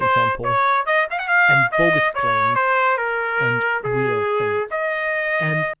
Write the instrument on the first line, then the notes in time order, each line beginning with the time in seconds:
trumpet
0.00 C5
0.43 C#5
0.86 D#5
1.10 F5
1.18 F#5
1.28 F5
1.71 D#5
2.14 C#5
2.55 C5
2.97 A#4
3.83 G#4
4.70 D#5